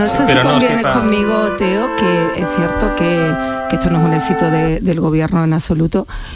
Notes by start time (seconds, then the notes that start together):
0.00 F3 C4 A4 F5
0.40 E5
0.81 G3 G4 B4 D5
1.20 F4
1.59 A3 E4 A4 C5
2.37 B3 D4 G4 D5
3.13 C4 E5
3.91 A3 A4 F#5